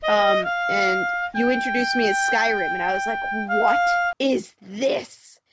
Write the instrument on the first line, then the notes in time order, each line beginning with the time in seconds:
clarinet
0.02 D#5
0.44 F5
1.33 G5
3.48 F5